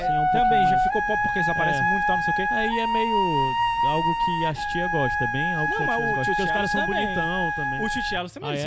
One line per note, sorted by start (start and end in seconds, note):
0.00 0.89 F#5
0.89 2.69 G#5
2.69 4.51 A#5
4.55 8.17 G#5